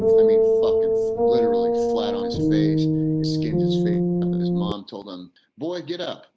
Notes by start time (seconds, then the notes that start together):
0.00 A3
1.16 A#3
2.34 D#3
3.51 F3